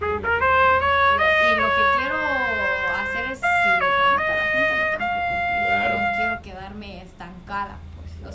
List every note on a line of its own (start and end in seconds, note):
0.01 0.21 G#4
0.23 0.40 A#4
0.40 0.80 C5
0.80 1.18 C#5
1.18 1.58 D#5
1.58 1.98 C#5
1.98 3.38 C5
3.42 3.80 F5
3.80 4.17 C#5
4.17 4.97 D#5
4.99 6.39 F5